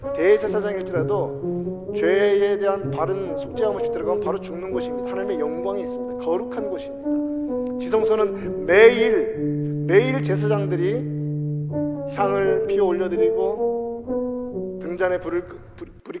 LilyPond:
\new Staff \with { instrumentName = "tuba" } { \time 4/4 \tempo 4 = 128 cis'4 fis4 cis4 f8 fis8 | gis2 cis4 cis'8 b8 | ais8 gis8 fis4 b2~ | b2 cis'4 d'4 |
b4 a8 g8 fis8 g8 a4 | d1~ | d4 d'8 cis'8 b8 a8 g4 | a4 ais4 b4 fis4 | }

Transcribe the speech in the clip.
대제사장일지라도 죄에 대한 바른 속죄함 없이 들어가면 바로 죽는 곳입니다. 하나님의 영광이 있습니다. 거룩한 곳입니다. 지성소는 매일 매일 제사장들이 향을 피워 올려드리고 등잔에 불을 불이